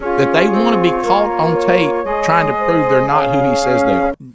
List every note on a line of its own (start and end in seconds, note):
0.00 0.51 C#4
0.00 2.03 F4
0.00 1.02 G#4
0.00 2.05 C#5
0.52 1.04 C4
1.03 2.04 A#3
1.03 1.52 A#4
1.52 2.56 C#5
2.03 3.08 G#3
2.03 4.10 G#4
2.03 3.08 D#5
2.58 3.09 C5
3.09 3.62 C#3
3.09 4.14 C#5
3.09 4.12 F5
3.62 4.14 C#4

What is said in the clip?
that they want to be caught on tape trying to prove they're not who he says they are?